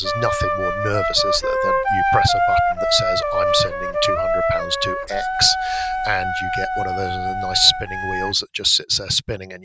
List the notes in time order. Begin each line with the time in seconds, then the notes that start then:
0.03 D5
0.92 E5
1.15 D5
1.42 C5
1.84 G5
2.28 F5
2.76 E5
3.22 D5
3.69 C#5
3.93 D5
4.16 E5
4.58 C#5
5.09 F#5
7.85 G#5